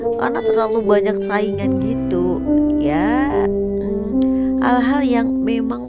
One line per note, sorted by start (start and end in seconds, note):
0.00 0.41 A#3
0.41 0.82 A3
0.82 1.61 G3
1.61 2.44 C4
2.45 3.27 D4
3.30 4.11 G3
4.11 5.73 C4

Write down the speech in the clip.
Karena terlalu banyak saingan gitu. Ya hal-hal yang memang